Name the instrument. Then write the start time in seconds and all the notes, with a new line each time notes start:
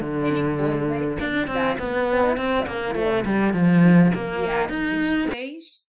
cello
0.00 D3
1.19 D4
1.47 C4
1.78 B3
2.36 C4
2.66 A#3
2.95 A3
3.25 G3
3.53 F3
4.14 A#3
4.68 D#4